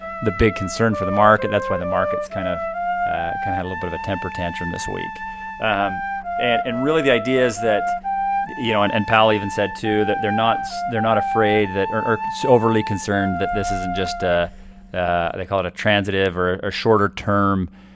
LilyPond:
\new Staff \with { instrumentName = "flute" } { \time 4/4 \tempo 4 = 133 e''2 d''4 c''4 | d''4 e''4 f''4 g''4 | a''1~ | a''8. g''4 f''4 e''4~ e''16~ |
e''8. f''4 g''4 a''4~ a''16~ | a''4.~ a''16 g''2 f''16~ | f''16 g''4. a''2~ a''16~ | a''4 f''2. | }